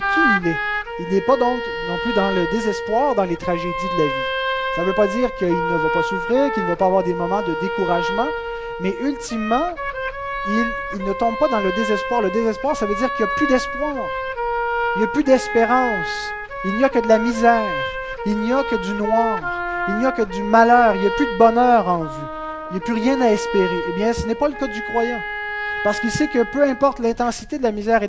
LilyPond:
\new Staff \with { instrumentName = "oboe" } { \time 4/4 \tempo 4 = 71 g'8 gis'8 ais'2. | c''2~ c''8 ais'4 a'8 | ais'2. dis''8 cis''16 c''16 | cis''4 c''2 cis''4~ |
cis''8 c''8 ais'4 gis'4. cis''8 | ais'8 c''4 ais'4 a'8 f'4 | ais'2 dis'4 ais'4~ | ais'4 gis'2. | }